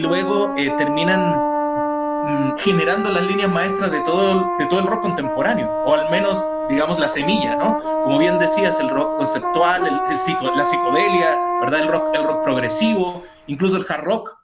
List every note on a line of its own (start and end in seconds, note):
0.00 0.65 C#4
0.65 2.61 D4
2.61 3.91 G4
3.91 5.21 F4
5.21 7.17 D#4
7.20 7.82 D4
7.82 9.41 D#4
9.41 9.74 F4
9.79 10.44 F#4
10.44 11.72 F4
11.72 13.03 D#4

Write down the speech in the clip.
luego eh, terminan mm, generando las líneas maestras de todo, de todo el rock contemporáneo, o al menos digamos, la semilla, ¿no? Como bien decías, el rock conceptual, el, la psicodelia, ¿verdad? El rock, el rock progresivo, incluso el hard rock